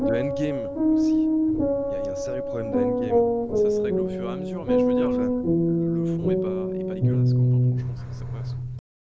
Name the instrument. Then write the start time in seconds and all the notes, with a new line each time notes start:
tuba
0.00 C#4
0.75 D#4
1.58 C#4
2.72 B3
3.09 A#3
3.51 G#3
3.89 F#3
4.67 B3
5.43 E3
6.24 F#3
7.01 B2